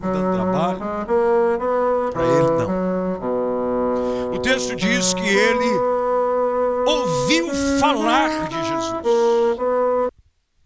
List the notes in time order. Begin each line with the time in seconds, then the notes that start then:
0.02 F#3
0.79 G#3
1.07 A#3
1.59 B3
2.13 E3
2.66 F#3
3.19 B2
4.80 F#3
5.31 B3
7.45 C#4
7.98 D#4
8.51 E4
9.03 A#3
9.56 B3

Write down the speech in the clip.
me dando trabalho. Para ele, não. O texto diz que ele ouviu falar de Jesus.